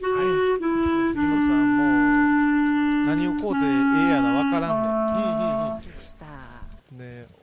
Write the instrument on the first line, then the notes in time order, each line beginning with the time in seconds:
clarinet
0.00 F#4
0.59 E4
1.14 D4
3.49 C#4
4.64 A3